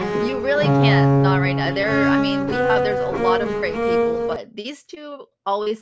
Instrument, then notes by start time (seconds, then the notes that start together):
double bass
0.00 G#3
0.62 C#3
1.86 C#4
2.50 B3
3.16 A#3
3.43 G#3
3.73 A#3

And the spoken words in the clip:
you really can't, not right now. There, I mean, we have there's a lot of great people, but these two always